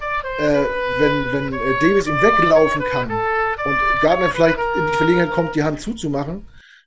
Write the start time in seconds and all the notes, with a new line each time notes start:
0.00 D5
0.23 C5
0.53 B4
1.51 C#5
2.05 D5
2.54 C#5
2.79 B4
3.08 A4
3.57 D5
4.08 C#5
4.34 B4
4.57 A#4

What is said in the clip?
äh, wenn, wenn äh, Davis ihm weglaufen kann und Gardner vielleicht in die Verlegenheit kommt, die Hand zuzumachen,